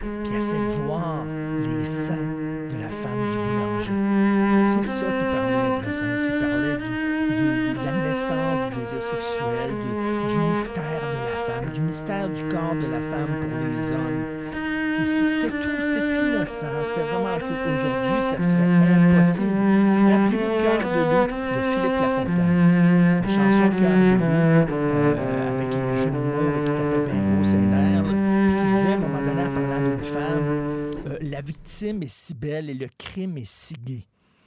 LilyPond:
\new Staff \with { instrumentName = "cello" } { \time 4/4 \tempo 4 = 62 gis4 dis2 gis4 | g4 c'4 d'4 dis'4 | c'4 ais4 gis4 ais4 | dis2. dis'4 |
d'4 ais4 c'4 f4 | g4 a8 b8 c'4 f4 | g8 fis8 e8 d8 c4 d4 | g,4 g4 cis4 d4 | }